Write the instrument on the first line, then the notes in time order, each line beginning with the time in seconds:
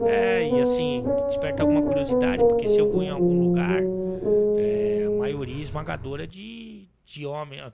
tuba
0.00 A#3
0.49 B3
1.05 C#4
1.58 D4
1.85 C#4
2.09 B3
2.37 A#3
2.63 G#3
2.93 F#3
3.17 F3
3.67 F#3
4.24 G#3